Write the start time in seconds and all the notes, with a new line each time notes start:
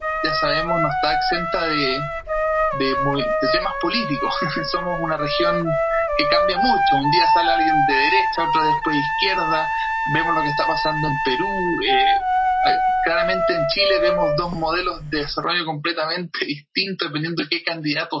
0.00 D#5
0.67 E5
0.89 F#5
1.32 E5
2.26 D#5
2.71 C#5
3.17 D#5
3.61 C#5
5.17 D5
5.64 E5
6.08 D5
6.55 G5
7.02 A5
7.44 G5
7.89 A5
8.35 A#5
8.81 A5
11.86 G5
12.19 F#5
13.07 E5
13.76 D5